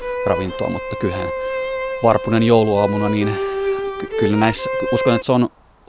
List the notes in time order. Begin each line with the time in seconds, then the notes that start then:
0.00 B4
0.48 C5
2.74 B4
3.19 G4
4.10 A4
4.32 A#4
4.57 C5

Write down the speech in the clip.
ravintoa, mutta kyllähän varpunen jouluaamuna, niin kyllä näissä, uskon, että se on,